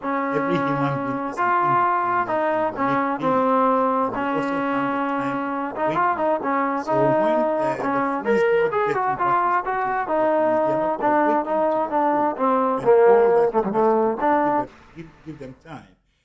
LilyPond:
\new Staff \with { instrumentName = "trombone" } { \time 4/4 \tempo 4 = 131 cis'2. f'4~ | f'4 dis'4 cis'4 c'4~ | c'4 cis'2.~ | cis'8 dis'8 f'8 dis'8 cis'4 dis'4~ |
dis'4 cis'4 ais'4 gis'8 fis'8 | f'4 fis'4 dis'2 | d'4 dis'4 d'4 c'4 | ais4. a16 g16 a4 d'4 | }